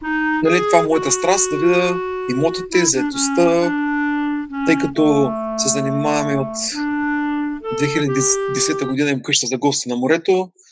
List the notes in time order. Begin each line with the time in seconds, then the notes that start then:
0.01 D#4
0.43 G#4
0.89 F#4
2.69 E4
2.92 D4
3.10 C#4
3.58 D4
4.48 C#4
4.93 A3
6.71 D4
7.60 A4
8.05 G4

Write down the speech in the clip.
нали, това е моята страст, да видя имотите, заетостта, тъй като се занимаваме от 2010 година им къща за гости на морето,